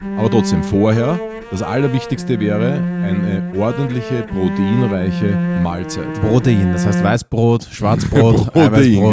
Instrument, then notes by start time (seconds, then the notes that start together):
cello
0.00 G3
0.71 A3
1.42 A#3
2.16 F3
3.55 A#3
3.92 A3
4.29 G3
4.97 F3
5.68 D#3
6.41 F3